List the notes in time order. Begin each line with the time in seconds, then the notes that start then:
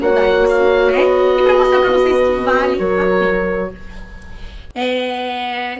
0.00 A#3 F#4 C#5 F#5
0.48 F5
0.92 B3 D#5
1.40 B4
1.84 B2
2.78 F#3 A#4 C#5